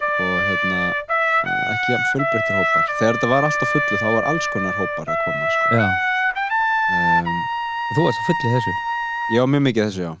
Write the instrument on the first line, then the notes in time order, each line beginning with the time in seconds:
trumpet
0.00 D5
1.08 E5
1.45 F#5
2.18 E5
2.87 D5
5.06 E5
5.78 F#5
6.35 G5
6.50 A5
7.24 A#5